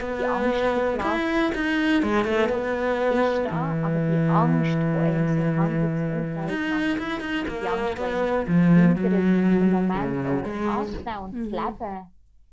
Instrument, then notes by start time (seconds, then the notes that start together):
cello
0.00 B3
1.02 E4
1.54 D#4
2.03 G#3
2.24 A3
2.49 B3
3.51 E3
6.48 D#4
6.98 E4
7.20 D#4
7.48 A#3
7.97 B3
8.47 F3
8.95 F#3
9.94 C#3
10.43 G#3